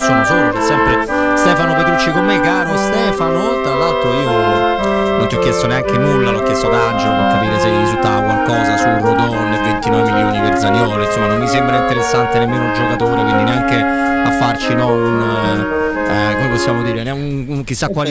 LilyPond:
<<
  \new Staff \with { instrumentName = "flute" } { \time 4/4 \tempo 4 = 113 e''8 d''8 c''4 d''4 e''4 | g''2 e''2 | f''4 e''4 d''2 | e''4 f''4 gis''4 g''4 |
f''4 g''8 gis''4 fis''4 f''8~ | f''8 dis''4 f''4 fis''4 gis''8~ | gis''8 fis''4 f''2 dis''8 | cis''2 c''4 cis''4 | }
  \new Staff \with { instrumentName = "oboe" } { \time 4/4 g'4 a'4 g'2~ | g'4 b'4 c''2~ | c''2. b'4 | c''2.~ c''8. ais'16 |
gis'4 ais'8 c''4 ais'4 gis'8 | ais'8 c''4 cis''2 c''8~ | c''8 ais'4 gis'2~ gis'8 | ais'2 gis'2 | }
  \new Staff \with { instrumentName = "clarinet" } { \time 4/4 c'8 d'8 e'4 d'4 c'4 | d'4 g'2. | f'4 g'4 a'4 g'4~ | g'4 c'4 f'4. dis'8~ |
dis'4 cis'8 dis'4 cis'8 dis'8 f'8 | fis'8 gis'2 ais'4 dis'8~ | dis'8 cis'2. dis'8 | f'4 dis'2 f'4 | }
  \new Staff \with { instrumentName = "bassoon" } { \time 4/4 c'8 b8 a4 b4 c'4 | b4 g4 c'4 b4 | a4 g4 f4 g4 | c'8 ais8 gis8 g8 f4 c'4 |
cis'8 c'8 ais8 gis4 ais8 c'8 cis'8~ | cis'8 gis4 cis'8 c'8 ais4 gis8~ | gis8 ais8 c'8 cis'2 c'8 | ais8 gis8 fis8 dis8 gis4 cis4 | }
>>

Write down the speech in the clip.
sono solo c'è sempre Stefano Petrucci con me caro Stefano. Tra l'altro io non ti ho chiesto neanche nulla, l'ho chiesto ad Angelo per capire se gli risultava qualcosa su Rodon e 29 milioni per Zagnoli, insomma non mi sembra interessante nemmeno il giocatore, quindi neanche a farci no, un, eh, come possiamo dire, un, un chissà quali...